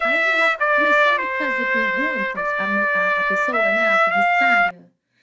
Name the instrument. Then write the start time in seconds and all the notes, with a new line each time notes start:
trumpet
0.00 E5
0.59 D5
1.18 C5
2.35 D5
3.52 E5
4.11 F5